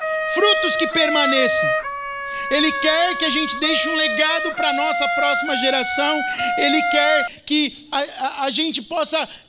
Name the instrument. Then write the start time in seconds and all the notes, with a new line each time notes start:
trumpet
0.00 D#5
0.92 E5
1.36 D#5
1.82 C#5
3.62 D#5
4.56 F5
5.45 F#5
6.37 F5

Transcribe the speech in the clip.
Frutos que permaneçam. Ele quer que a gente deixe um legado para a nossa próxima geração. Ele quer que a, a, a, gente possa